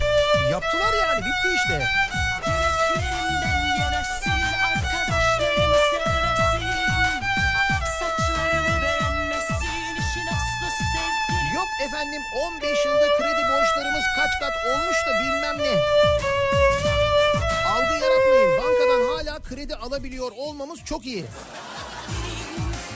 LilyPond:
\new Staff \with { instrumentName = "violin" } { \time 4/4 \tempo 4 = 100 d''4 e''4 fis''4 g''8 fis''8 | e''4 fis''2 g''4 | fis''8 e''8 d''4 e''4 fis''4 | g''4 e''2. |
a''1~ | a''4 d''4 e''4 fis''4 | e''2 d''4 cis''4 | d''4 e''4 c''4 b'4 | }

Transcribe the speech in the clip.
Yaptılar yani bitti işte. Yemeklerimden yemezsin Arkadaşlarımı sevmezsin Saçlarımı beğenmezsin işin aslı sevgili Yok efendim 15 yılda kredi borçlarımız kaç kat olmuş da bilmem ne. Algı yaratmayın. Bankadan hala kredi alabiliyor olmamız çok iyi.